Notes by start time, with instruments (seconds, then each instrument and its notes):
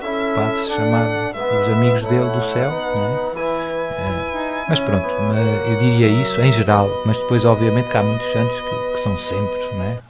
0.00 bassoon C#4, trombone E4, horn A4, violin E5
0.67 trombone D4, bassoon D4, violin F#5
1.33 bassoon G#3, trombone B3, horn B4, violin E5
1.99 bassoon A3, trombone E4, horn C#5, violin F#5
2.67 bassoon B3, trombone D#4, horn B4
3.31 bassoon E3, trombone E4, violin G#5
4.03 bassoon E4
4.33 bassoon D#4
4.66 bassoon C#4, horn C#5
5.02 bassoon B3
5.32 bassoon A#3, trombone F#4, violin F#5
6.00 bassoon F#3, horn A#4, violin E5
6.66 bassoon B3, horn B4, violin D#5